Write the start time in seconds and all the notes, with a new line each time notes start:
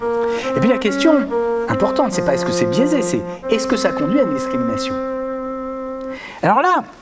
0.00 A#3
0.42 C4
0.84 C#4
1.29 A#3
1.68 C4
2.10 F3
3.41 C4